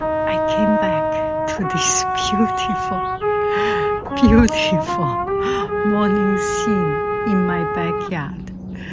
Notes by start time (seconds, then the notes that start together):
0.00 D#4
1.61 F#4
3.20 G#4
4.09 C#4
4.46 D#4
4.86 F4
5.26 G4
5.67 G#4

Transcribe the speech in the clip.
I came back to this beautiful, beautiful morning scene in my backyard.